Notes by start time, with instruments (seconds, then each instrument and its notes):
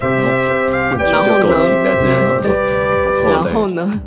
0.00 tuba C3, trombone G4, horn C5, trumpet E5
0.49 tuba C4
0.72 trumpet F5
0.97 tuba B3, horn D5, trumpet G5
1.46 tuba C4, horn C5, trumpet E5
1.98 tuba C3
2.42 tuba G3, horn B4, trumpet D5